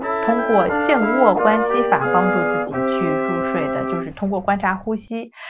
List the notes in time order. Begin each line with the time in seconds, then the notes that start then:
0.00 C#4 E4 A4 A5
0.37 G5
0.68 D4 F5
1.02 E4
1.35 A#3 F4 A#4 D5
1.69 G4
2.00 B3 G#4 D5 F5
2.71 C4 G4 C5 E5